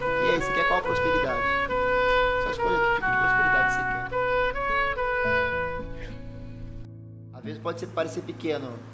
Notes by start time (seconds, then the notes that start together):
0.00 B4
0.39 C#5
0.83 B4
1.27 C#5
1.68 B4
2.57 A#4
3.00 F#4
4.11 B4
4.53 C#5
4.96 B4